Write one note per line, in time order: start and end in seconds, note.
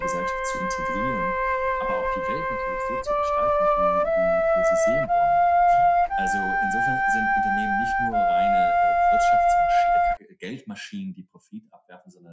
0.00 3.05 C5
3.05 4.04 D5
4.04 5.06 E5
5.06 6.08 F5
6.08 8.12 G5
8.12 10.15 F5